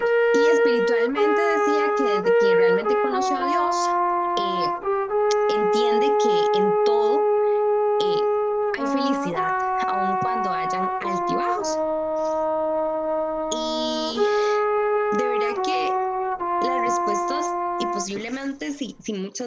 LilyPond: \new Staff \with { instrumentName = "trombone" } { \time 4/4 \tempo 4 = 106 ais'2 gis'2 | ais'4 gis'8 fis'8 f'2~ | f'8 g'8 gis'2.~ | gis'2.~ gis'8 cis'8~ |
cis'8 fis'2. f'8~ | f'8 dis'2.~ dis'8~ | dis'4 gis'2~ gis'8 fis'8~ | fis'4 f'2. | }